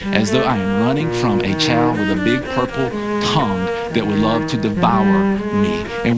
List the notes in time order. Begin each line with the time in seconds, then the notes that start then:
0.02 G3
0.25 A3
0.51 A#3
0.99 A#2
1.46 D#3
1.95 D#4
2.17 D4
2.45 C4
2.69 A#3
2.90 G#3
3.41 A#3
3.90 D#3
4.75 F3
4.89 G3
5.36 G#3
5.86 A#3